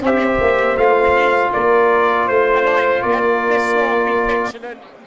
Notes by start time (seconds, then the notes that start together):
0.00 C4 G4 C5 E5
0.40 A#3
0.76 A3 F4 F5
1.52 A#3 A#4 D5
2.26 A3 C5
3.02 A#3 A#4 D5